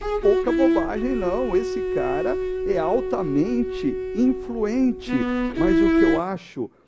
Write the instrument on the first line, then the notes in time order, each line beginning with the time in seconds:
viola
0.01 G#4
0.22 F#4
0.46 E4
0.91 F#4
5.06 B3
5.56 E4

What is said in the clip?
pouca bobagem, não. Esse cara é altamente influente. Mas o que eu acho